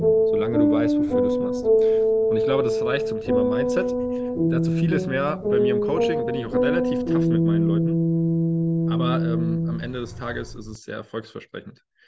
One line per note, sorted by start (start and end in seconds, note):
0.00 0.53 A3
0.53 1.07 D4
1.10 1.62 B3
1.62 3.25 A3
3.27 4.35 B3
4.36 4.89 E3
4.89 5.43 F#3
5.43 5.96 G#3
5.96 6.50 A#3
6.52 7.05 B3
7.05 9.75 E3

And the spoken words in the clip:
solange du weißt, wofür du es machst. Und ich glaube, das reicht zum Thema Mindset. Dazu vieles mehr bei mir im Coaching bin ich auch relativ tough mit meinen Leuten. Aber ähm, am Ende des Tages ist es sehr erfolgsversprechend.